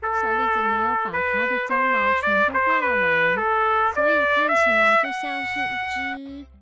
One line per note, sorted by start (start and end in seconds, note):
0.02 1.12 A4
1.12 1.68 B4
1.69 2.21 C5
2.21 2.50 D5
2.53 2.81 C5
2.81 3.36 B4
3.36 3.92 A4
3.95 4.48 D5
4.48 5.03 E5
5.03 6.16 F#5